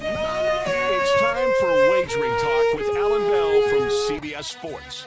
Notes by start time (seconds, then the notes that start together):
0.00 D#5
0.65 C#5
1.34 C5
2.07 A#4
2.78 G#4